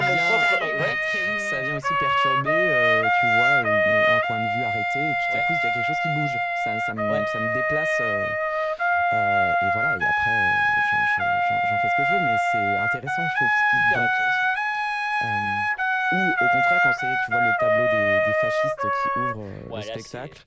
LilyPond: \new Staff \with { instrumentName = "trumpet" } { \time 4/4 \tempo 4 = 99 f''4 dis''2 cis''4 | dis''4 f''4 dis''4 f''4~ | f''2.~ f''8 dis''8~ | dis''2~ dis''8 f''4.~ |
f''8 gis''2 f''4.~ | f''4. fis''8 gis''4 fis''4 | gis''2 fis''4 f''4 | fis''8 f''8 dis''2 cis''4 | }